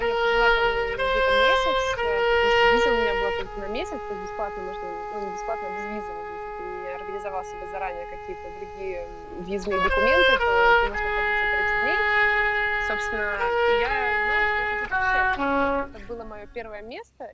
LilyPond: \new Staff \with { instrumentName = "oboe" } { \time 4/4 \tempo 4 = 121 ais'2 c''2 | ais'2. gis'4~ | gis'1~ | gis'1~ |
gis'2.~ gis'8 cis''8 | c''4 ais'4 gis'2~ | gis'2. ais'4 | gis'2 fis'4 cis'4 | }